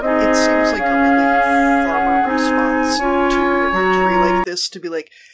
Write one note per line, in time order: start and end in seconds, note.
0.00 0.75 C4
0.00 0.77 D#4
0.00 2.99 G#4
0.00 0.74 D#5
0.77 2.24 C#4
0.77 1.89 F5
1.90 2.26 F#5
2.24 2.97 C4
2.24 2.98 D#4
2.24 3.73 G#5
2.97 3.71 C#4
2.97 3.72 F4
2.97 4.44 C#5
3.72 4.44 F#3
3.72 4.07 F#4
3.72 4.44 A#5
4.07 4.44 F4